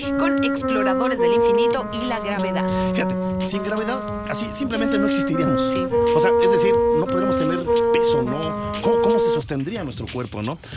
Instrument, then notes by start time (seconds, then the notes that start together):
bassoon
0.00 C#4
0.59 C4
1.17 A#3
1.76 G#3
2.35 F#3
3.51 G#3
4.72 C#4
5.31 C4
5.89 A#3
7.04 C4
7.65 A#3
8.24 G#3
8.82 A#3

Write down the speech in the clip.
con Exploradores del Infinito y la gravedad. Fíjate, sin gravedad, así simplemente no existiríamos. Sí. O sea, es decir, no podremos tener peso, ¿no? ¿Cómo, cómo se sostendría nuestro cuerpo, no?